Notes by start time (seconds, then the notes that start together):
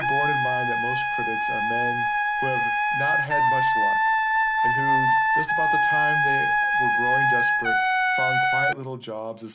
0.00 G#5
3.28 A5
5.46 G#5
7.64 F#5